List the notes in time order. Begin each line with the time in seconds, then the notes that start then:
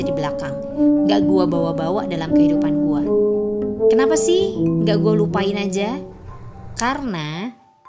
0.00 C#4
0.75 D4
1.50 C#4
2.30 D4
3.03 G#3
3.78 A3
4.55 E3
5.31 F#3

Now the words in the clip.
di belakang. Nggak gue bawa-bawa dalam kehidupan gua. Kenapa sih nggak gue lupain aja? Karena